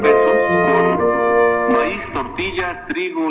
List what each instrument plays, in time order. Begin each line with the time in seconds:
0.00 tuba A3, trombone F4, horn C5, trumpet D#5
0.47 tuba F3, horn A4
0.94 tuba A#3, horn A#4, trumpet D5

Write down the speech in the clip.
pesos con maíz, tortillas, trigo